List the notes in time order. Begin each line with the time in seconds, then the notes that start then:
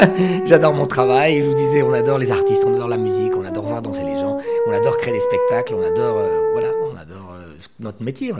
0.00 F#4
0.95 G4
1.28 A4
2.21 G4
2.82 F#4
3.46 E4
3.63 D4
3.81 C#4
4.44 A#4
5.05 B4
5.66 A4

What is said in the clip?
j'adore mon travail. Je vous disais, on adore les artistes, on adore la musique, on adore voir danser les gens, on adore créer des spectacles, on adore, euh, voilà, on adore euh, notre métier, on